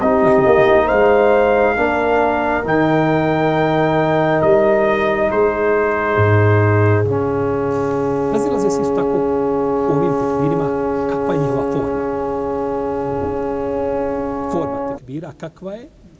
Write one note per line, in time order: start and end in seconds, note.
0.00 0.44 C4
0.00 1.76 D#4
0.00 0.85 G4
0.00 0.87 D#5
0.46 0.90 A#3
0.85 1.77 G#3
0.85 1.73 C5
0.85 2.64 F5
1.76 2.64 A#3
1.76 2.63 D4
1.76 5.30 A#4
2.63 4.41 D#3
2.63 7.05 D#4
2.63 4.41 G5
4.41 5.30 G3
4.41 5.30 D#5
5.31 6.16 G#3
5.31 14.98 G#4
5.31 7.06 C5
6.16 7.04 G#2
7.04 13.22 C#3
7.04 14.98 C#4
7.04 14.98 F5
13.22 14.98 C#4